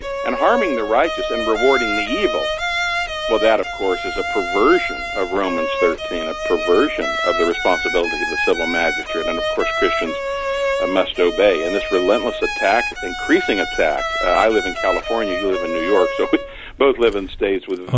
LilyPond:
\new Staff \with { instrumentName = "violin" } { \time 4/4 \tempo 4 = 116 cis''2 dis''4 f''4 | dis''4 f''4 dis''4 f''4~ | f''2~ f''8 cis''4 dis''8~ | dis''4. e''4 fis''4 gis''8~ |
gis''8 fis''4 dis''4 e''4 cis''8~ | cis''4. dis''2~ dis''8 | gis''4 fis''2 e''4 | fis''8 e''8 dis''4 cis''2 | }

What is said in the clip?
and harming the righteous and rewarding the evil, well, that, of course, is a perversion of Romans 13, a perversion of the responsibility of the civil magistrate. And, of course, Christians uh, must obey. And this relentless attack, increasing attack, uh, I live in California, you live in New York, so we both live in states with Oh.